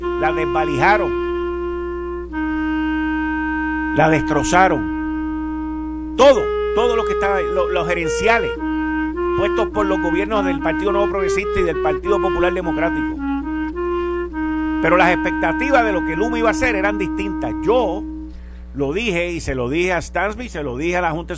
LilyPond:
\new Staff \with { instrumentName = "clarinet" } { \time 4/4 \tempo 4 = 105 f'1 | dis'1~ | dis'2. gis'4~ | gis'2 ais'4 dis'4 |
f'4 dis'4 cis'8 dis'8 f'8 g'8 | gis'8 fis'8 f'4 dis'4 cis'8 dis'8 | f'4 dis'2.~ | dis'1 | }